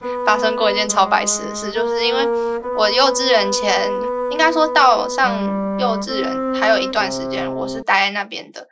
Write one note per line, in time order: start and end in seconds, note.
0.01 0.87 B3
0.87 1.74 G#3
1.74 2.60 A#3
2.61 5.22 B3
5.23 6.06 G3
6.06 6.93 C4
6.96 7.83 C3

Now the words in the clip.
发生过一件超白痴的事，就是因为我幼稚园前，应该说到上幼稚园还有一段时间，我是待在那边的。